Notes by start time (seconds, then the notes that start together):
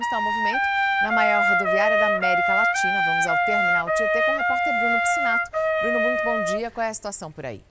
0.00 A#5
0.53 G5
1.09 F5
1.64 D#5
2.21 F5
2.74 G5
3.28 F5
3.86 D#5
4.38 F5
5.52 D#5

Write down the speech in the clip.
está o movimento na maior rodoviária da América Latina. Vamos ao terminal Tietê com o repórter Bruno Piscinato. Bruno, muito bom dia. Qual é a situação por aí?